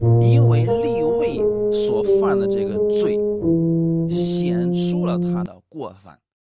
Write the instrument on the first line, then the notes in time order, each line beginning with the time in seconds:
tuba
0.00 A#2
0.67 A#3
1.36 G#3
2.04 G3
2.72 G#3
3.42 E3
4.10 F3